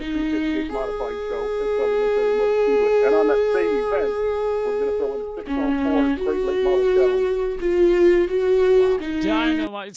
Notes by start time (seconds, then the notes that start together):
0.00 D#4
0.69 G#4
5.47 C#4
6.17 F#4
7.60 F4
8.27 F#4
9.00 D#4